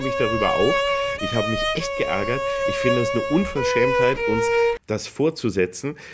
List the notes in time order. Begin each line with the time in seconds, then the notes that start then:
0.00 C#5
1.18 D#5
1.78 C#5
3.55 B4
4.16 A#4